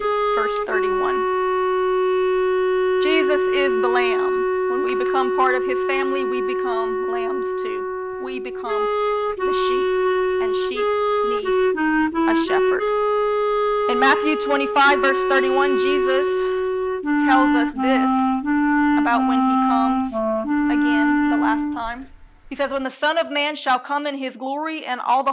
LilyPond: \new Staff \with { instrumentName = "clarinet" } { \time 4/4 \tempo 4 = 88 gis'4 fis'2.~ | fis'1~ | fis'1~ | fis'8. gis'4 fis'2 gis'16~ |
gis'8. fis'8 dis'8 e'8 fis'8 gis'4~ gis'16~ | gis'4.~ gis'16 fis'2~ fis'16~ | fis'4 d'4 c'4 d'4 | c'4. a8 d'2 | }